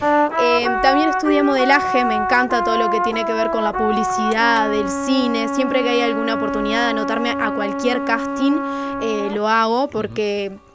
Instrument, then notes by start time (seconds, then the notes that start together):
trombone
0.00 D4
0.30 E4
0.64 F#4
1.24 G4
1.57 F#4
2.49 F4
3.11 E4
3.73 F#4
4.36 C#4